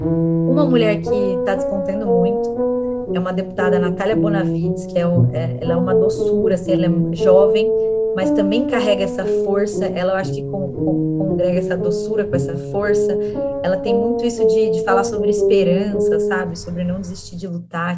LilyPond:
\new Staff \with { instrumentName = "tuba" } { \time 4/4 \tempo 4 = 117 e2 b4 cis'4 | ais4 b4 fis4 gis8 fis8 | e4 fis4 b,4 b8 a8 | gis8 fis8 e4 a2 |
d'4 b4 gis4 fis4 | cis4 dis4 f8 fis8 gis4 | cis4 gis4 cis'4 ais4 | a4 ais8 gis8 g4 gis4 | }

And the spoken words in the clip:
uma mulher que está despontando muito é uma deputada, Natália Bonavides, que é, é, ela é uma doçura, assim, ela é jovem, mas também carrega essa força, ela eu acho que con, con, congrega essa doçura com essa força, ela tem muito isso de, de falar sobre esperança, sabe, sobre não desistir de lutar,